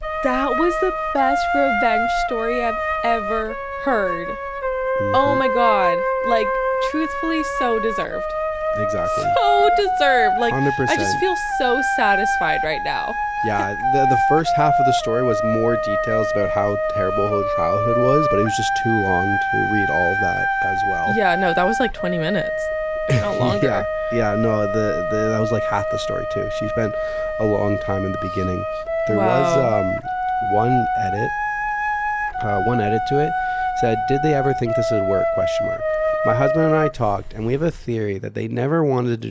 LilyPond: \new Staff \with { instrumentName = "flute" } { \time 4/4 \tempo 4 = 52 dis''4 f''4 dis''4 cis''4 | c''2 cis''4 dis''4 | f''8 fis''8 gis''4 g''4 gis''4 | g''8 f''8 dis''2 d''4 |
g''2. dis''4~ | dis''1~ | dis''4 e''4 fis''4 gis''4 | fis''2 e''4 dis''4 | }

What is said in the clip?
That was the best revenge story I've ever heard. Mm-hmm. Oh my god. Like truthfully so deserved. Exactly. So deserved. Like I 100%. just feel so satisfied right now. Yeah, the the first half of the story was more details about how terrible her childhood was, but it was just too long to read all of that as well. Yeah, no, that was like 20 minutes. Not longer. Yeah, yeah, no, the, the that was like half the story too. She spent a long time in the beginning. There was um one edit uh, one edit to it said, "Did they ever think this would work?" Question mark. My husband and I talked, and we have a theory that they never wanted to